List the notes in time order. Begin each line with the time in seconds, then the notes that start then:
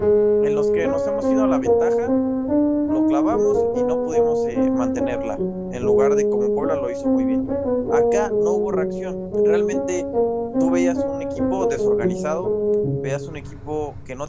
0.00 G#3
0.83 C#4
1.22 C4
1.65 A#3
2.07 C4
2.48 D4
2.88 D#4
3.32 G#3
3.53 A#3
3.74 B3
4.12 A#3
4.55 C4
4.98 C#4
5.37 F#3
5.81 G#3
6.62 C#4
7.03 C4
7.48 C#4
7.64 B3
7.88 A#3
8.28 G#3
8.70 F#3
9.32 G#3
9.71 C#4
10.13 A#3
10.53 C4
10.95 C#4
11.38 C4
11.60 A#3
11.77 G#3
12.02 F#3
12.43 G#3
12.83 C#3